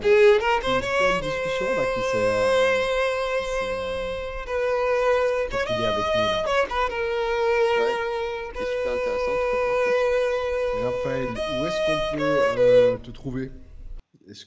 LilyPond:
\new Staff \with { instrumentName = "violin" } { \time 4/4 \tempo 4 = 148 gis'4 ais'8 c''8 cis''4 c''4~ | c''1~ | c''2. b'4~ | b'4. cis''8 dis''2 |
cis''8 b'8 ais'2.~ | ais'4 b'2.~ | b'1 | dis''2 cis''4 b'4 | }